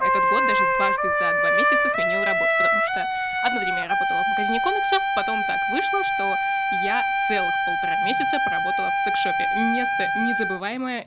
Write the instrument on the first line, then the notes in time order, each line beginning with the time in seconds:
trumpet
0.00 C5
0.97 D5
1.93 E5
2.87 F#5
3.88 G5